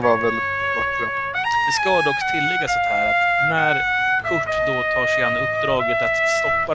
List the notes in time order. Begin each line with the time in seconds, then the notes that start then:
0.02 C#5
1.34 F#5
1.44 A#5
1.77 G#5
2.21 F#5
2.67 F5
3.56 F#5
4.23 E5
4.46 D#5
5.78 E5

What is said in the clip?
var väldigt vackra. Det ska dock tilläggas att här att när Kurt då tar sig an uppdraget att stoppa